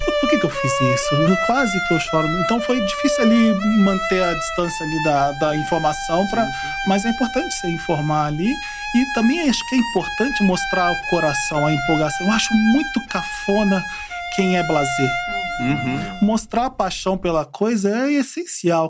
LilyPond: \new Staff \with { instrumentName = "violin" } { \time 4/4 \tempo 4 = 117 d''4 cis''4 d''8 e''8 f''4 | e''4 d''2 e''4~ | e''4 a''4 g''2~ | g''1~ |
g''8 gis''2 ais''4 gis''8~ | gis''8 g''4 gis''4 f''4 g''8~ | g''4. gis''2 f''8~ | f''1 | }